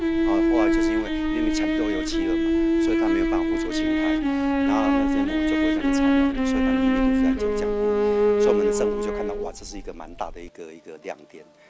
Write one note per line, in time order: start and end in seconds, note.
0.00 1.04 E4
1.04 2.10 D#4
2.11 3.69 E4
3.69 4.22 D#4
4.22 5.27 C#4
5.27 5.79 D#4
5.80 6.33 C#4
6.35 7.37 C4
7.37 9.47 G#3